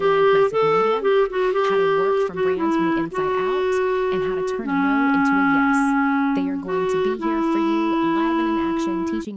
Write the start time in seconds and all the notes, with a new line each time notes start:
0.00 G4
0.50 A4
1.02 G4
1.30 F#4
1.52 G4
2.33 F#4
2.56 E4
3.11 F#4
4.62 C#4
6.64 F#4
7.19 E4